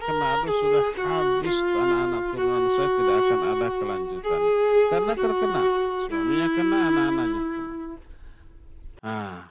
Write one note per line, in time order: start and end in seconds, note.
0.00 0.46 A#4
0.46 0.93 G#4
0.97 1.44 F#4
1.44 2.36 F4
2.36 4.23 F#4
4.23 5.16 G#4
5.16 6.09 F#4
6.09 7.97 E4